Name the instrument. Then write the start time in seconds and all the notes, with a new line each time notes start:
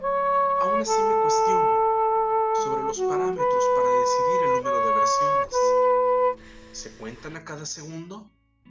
saxophone
0.00 C#5
0.84 A4
2.94 F#4
3.36 B4
4.62 C#5
5.51 B4